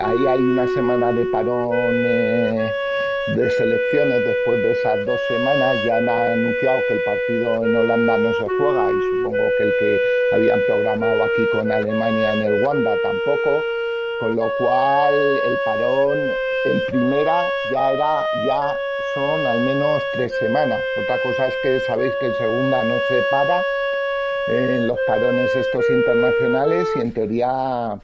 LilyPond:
\new Staff \with { instrumentName = "clarinet" } { \time 4/4 \tempo 4 = 71 fis'2 b'4 cis''4 | b'2 cis''4 b'4~ | b'4 ais'4 fis'4 b'4~ | b'4 ais'8. b'16 cis''8. b'16 ais'4~ |
ais'4 cis''2 c''4 | cis''4 dis''4 cis''2 | c''2 cis''2~ | cis''4. c''4 ais'4 a'8 | }